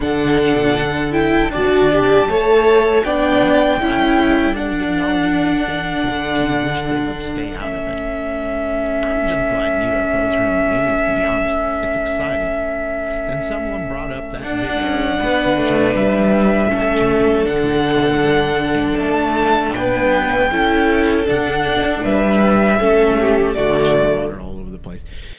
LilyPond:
<<
  \new Staff \with { instrumentName = "violin" } { \time 4/4 \tempo 4 = 79 fis''4. g''8 a''2 | g''2 fis''2~ | fis''2 e''2~ | e''1~ |
e''2. fis''4~ | fis''4 e''2 fis''4~ | fis''4 a''4 g''2 | fis''4 e''2 d''4 | }
  \new Staff \with { instrumentName = "violin" } { \time 4/4 a'2 d''4 cis''4 | d''4 a'2.~ | a'1~ | a'1~ |
a'1 | b'2 a'2~ | a'2 b'4 a'4~ | a'4 b'4 a'8 g'8 fis'4 | }
  \new Staff \with { instrumentName = "viola" } { \time 4/4 d'4. e'8 fis'8 g'8 a'4 | d'4 e'4 d'2~ | d'2 cis'2~ | cis'1~ |
cis'2. d'4~ | d'2 cis'4 d'4~ | d'2. e'4 | d'2 cis'4 a4 | }
  \new Staff \with { instrumentName = "cello" } { \time 4/4 d2 d'4 a4 | b4 cis'4 d'2 | d2 a2~ | a1~ |
a2. d'8 cis'8 | b8 a8 g4 a4 d4~ | d4 a4 b4 cis'4 | d'4 g4 a4 d4 | }
>>